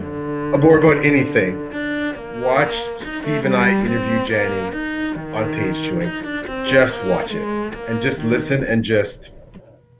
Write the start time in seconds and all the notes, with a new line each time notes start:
0.00 D3
1.72 D4
2.14 A#3
3.04 D#4
3.23 A3
3.43 G3
3.87 C4
4.30 A#3
4.72 D#4
5.15 D#3
6.04 D#4
6.24 D4
6.46 C4
6.87 A#3
7.29 G#3
7.74 A#3
8.16 D#3